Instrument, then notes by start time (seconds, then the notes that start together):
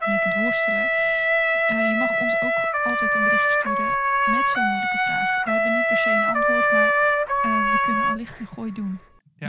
trumpet
0.00 E5
2.73 D5
3.65 C#5
4.55 F#5
5.46 E5
6.34 D5
7.28 C#5